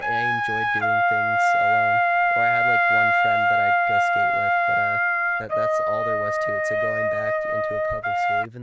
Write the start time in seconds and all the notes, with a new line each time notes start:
0.00 G#5
0.81 F5
5.49 D#5
8.02 F5